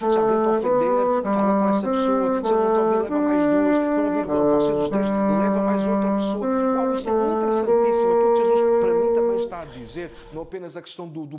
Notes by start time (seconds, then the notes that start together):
0.00 A3
0.61 B3
1.23 G3
1.82 C4
2.42 A3
3.08 D4
4.26 D3
4.90 G3
6.40 C4
7.05 A3
7.65 A#3